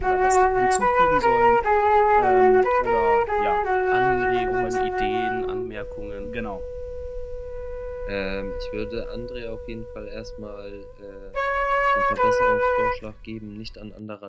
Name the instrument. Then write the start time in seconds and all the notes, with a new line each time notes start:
flute
0.01 F#4
0.80 B4
1.22 A#4
1.64 G#4
2.22 F#4
2.64 B4
2.85 A#4
3.27 G#4
3.64 F#4
5.67 B4
11.34 C#5
12.17 B4